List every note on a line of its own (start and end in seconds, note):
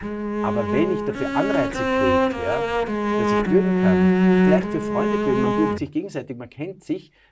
0.01 1.14 G#3
1.14 1.72 C#4
1.74 2.31 C4
2.31 2.87 A#3
2.87 3.45 G#3
3.46 4.61 F#3
4.62 5.77 G#3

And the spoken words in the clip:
Aber wenn ich dafür Anreize kriege, ja, dass ich bürgen kann, vielleicht für Freunde bürgen, man bürgt sich gegenseitig, man kennt sich,